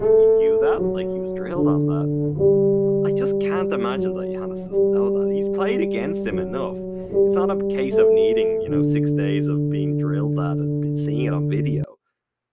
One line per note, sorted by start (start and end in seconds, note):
0.00 0.77 A3
0.78 1.55 F#3
1.55 2.34 D3
2.38 3.95 G3
3.95 4.71 F#3
4.71 6.29 G3
6.31 7.09 F#3
7.12 7.90 G3
7.90 8.67 A3
8.67 11.83 D3